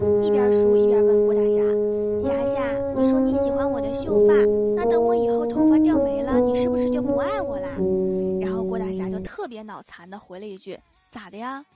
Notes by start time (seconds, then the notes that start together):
0.00 G#3
2.22 C#4
2.94 C4
3.31 C#4
4.08 G#3
4.81 A#3
5.55 D#4
5.93 C#4
6.31 B3
7.04 C#4
7.76 F#3